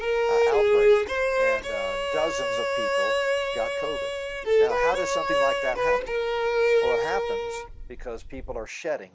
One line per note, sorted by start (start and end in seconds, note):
0.00 0.52 A#4
0.52 1.06 G#4
1.07 1.61 C5
1.63 4.44 C#5
4.44 4.70 A4
4.70 4.94 B4
4.94 5.74 C#5
5.75 6.01 B4
6.06 7.67 A#4